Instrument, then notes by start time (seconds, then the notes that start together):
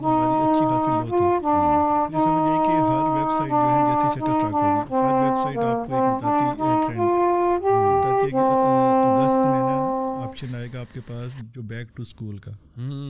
saxophone
0.00 D#4
1.07 F4
1.40 D4
2.10 D#4
3.46 D4
4.17 D#4
4.49 D4
4.87 C4
5.51 A#3
5.88 C4
6.20 D4
6.55 D#4
6.93 F4
7.59 G4
8.29 C4